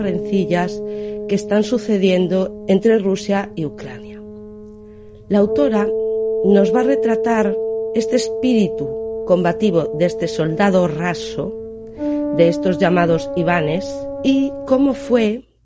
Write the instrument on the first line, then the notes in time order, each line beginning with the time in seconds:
tuba
0.00 G#3
5.45 A3
11.97 D4
13.08 C#4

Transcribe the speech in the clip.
rencillas que están sucediendo entre Rusia y Ucrania. La autora nos va a retratar este espíritu combativo de este soldado raso, de estos llamados Ivanes, y cómo fue